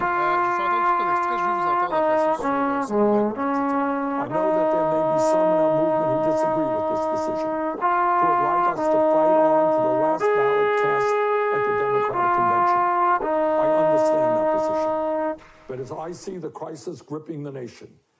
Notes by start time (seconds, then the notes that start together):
0.00 F4
1.90 D#4
2.41 C#4
2.88 G#3
3.35 C#4
4.30 D#4
7.81 F4
8.76 D#4
10.20 G#4
12.12 F4
13.22 D#4